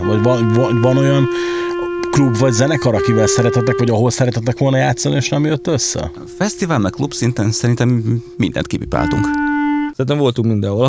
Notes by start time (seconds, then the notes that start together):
0.00 F4
2.93 G4
3.89 F4
8.94 D4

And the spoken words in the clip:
Vagy van, van, van olyan klub vagy zenekar, akivel szeretetek, vagy ahol szeretetek volna játszani, és nem jött össze? Fesztivál meg klub szinten szerintem mindent kipipáltunk. Szerintem voltunk mindenhol.